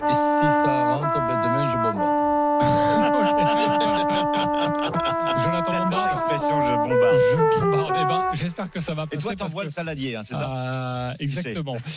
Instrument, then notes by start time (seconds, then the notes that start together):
trombone
0.00 D4
1.02 E4
1.96 D4
4.93 E4
5.94 F#4
6.16 E4
6.39 D4
6.89 B4
7.37 A4
7.60 G4
7.88 F#4